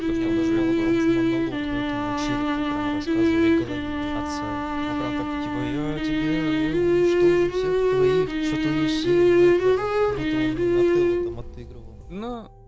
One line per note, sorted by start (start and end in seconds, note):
0.00 1.51 E4
1.51 3.05 D4
3.06 3.64 E4
3.68 5.96 D4
5.96 6.72 D#4
6.72 7.49 F4
7.49 8.26 F#4
8.26 9.03 D#4
9.04 9.59 F4
9.59 9.77 F#4
9.77 10.15 G#4
10.17 10.56 D#4
10.56 11.33 F4